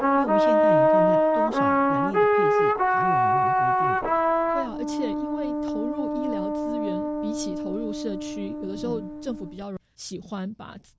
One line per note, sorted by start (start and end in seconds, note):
0.00 0.26 C#4
0.26 1.51 D#4
1.52 2.13 C#4
2.13 2.76 G#4
2.78 4.03 F#4
4.04 4.66 E4
4.66 9.62 D4